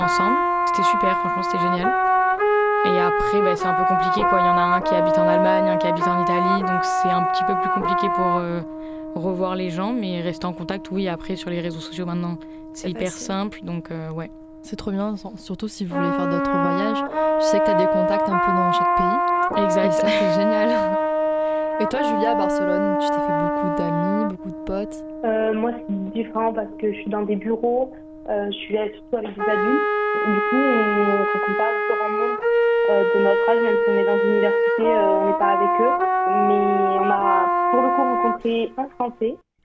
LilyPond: \new Staff \with { instrumentName = "trombone" } { \time 4/4 \tempo 4 = 50 f'4. fis'8 gis'4 fis'8 f'8 | dis'4 f'8 fis'4 f'8 dis'4~ | dis'1~ | dis'4~ dis'16 cis'4 dis'4 f'8.~ |
f'16 dis'2 d'4.~ d'16~ | d'16 dis'2.~ dis'8.~ | dis'8 gis'2~ gis'8 ais'4~ | ais'4 dis'8 f'8 fis'4 f'4 | }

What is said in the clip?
ensemble. C'était super, franchement, c'était génial. Et après, ben, c'est un peu compliqué, quoi. Il y en a un qui habite en Allemagne, un qui habite en Italie, donc c'est un petit peu plus compliqué pour euh, revoir les gens, mais rester en contact, oui, après, sur les réseaux sociaux maintenant, c'est hyper facile. simple, donc euh, ouais. C'est trop bien, surtout si vous voulez faire d'autres voyages. Tu sais que tu as des contacts un peu dans chaque pays. Et Exact. ça, c'est génial. Et toi, Julia, à Barcelone, tu t'es fait beaucoup d'amis, beaucoup de potes? Euh, moi, c'est différent parce que je suis dans des bureaux, euh, je suis là surtout avec des adultes. Du coup, on rencontre pas grand monde de notre âge, même si on est dans une université, euh, on n'est pas avec eux. Mais on a pour le coup rencontré un Français